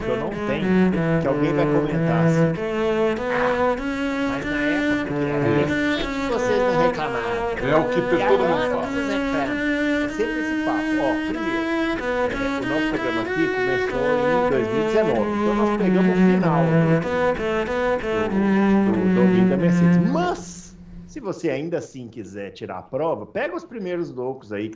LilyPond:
\new Staff \with { instrumentName = "cello" } { \time 4/4 \tempo 4 = 95 a8 gis8 fis8 e8 d4 e4 | a4 b4 cis'4 d'4 | d4 d'8 cis'8 b4 ais4 | b2 cis'4 d'4 |
dis'2 e'4 b8 cis'8 | dis'8 e'8 fis'4 b4 a4 | gis4 fis4 e4 b8 a8 | b8 a8 g4 fis4 f4 | }